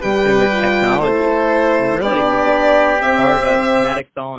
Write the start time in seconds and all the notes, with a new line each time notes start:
0.00 G3 G4 B4 G5
0.51 F4
0.99 A3 E4 A4 C5
2.00 B3 D4 G4 D5
2.99 C4 E5